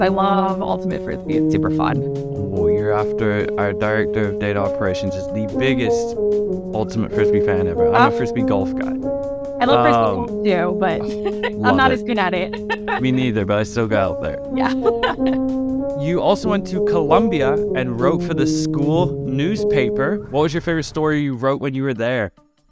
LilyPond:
\new Staff \with { instrumentName = "tuba" } { \time 4/4 \tempo 4 = 95 fis2 dis4 cis4 | gis2.~ gis16 cis'8.~ | cis'8. c'8 ais8 gis8 fis4 gis8.~ | gis16 ais4 c'4 cis'4 ais8.~ |
ais16 gis2.~ gis8.~ | gis2 cis'4 c'8 ais8 | c'4 cis'4 fis8 gis8 ais8 gis8 | fis8 f8 dis4 cis4 gis4 | }